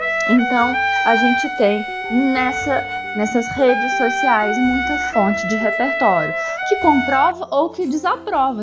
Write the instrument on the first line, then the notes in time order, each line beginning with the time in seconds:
trumpet
0.00 E5
0.38 F#5
0.74 G5
1.44 F#5
3.67 G5
4.39 F#5
5.13 E5
6.57 F#5